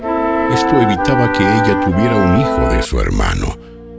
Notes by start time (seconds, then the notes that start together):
0.00 C4 E4 A4 E5
0.50 F#5
0.94 B3 D4 G4 G5
1.89 A3 C4 C5 E5
2.41 B4